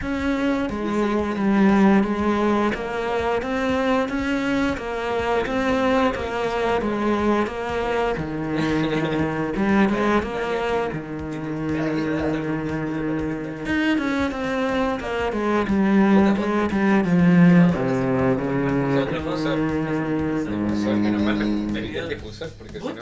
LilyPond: \new Staff \with { instrumentName = "cello" } { \time 4/4 \tempo 4 = 88 cis'4 gis4 g4 gis4 | ais4 c'4 cis'4 ais4 | c'4 ais4 gis4 ais4 | dis2 g8 gis8 ais4 |
dis1 | dis'8 cis'8 c'4 ais8 gis8 g4 | gis8 g8 f4 c4 cis4 | dis2 gis,2 | }